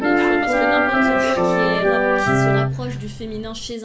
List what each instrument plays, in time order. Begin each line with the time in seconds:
0.00 tuba D4, horn F4, oboe A4, trumpet F5
0.46 tuba B3, horn D4, oboe G4
0.91 horn C4, tuba C4, trumpet E5
1.35 tuba F3, oboe A4, trumpet D5
1.80 tuba G3, horn B3, oboe G4
2.25 tuba C3, horn G3, trumpet E5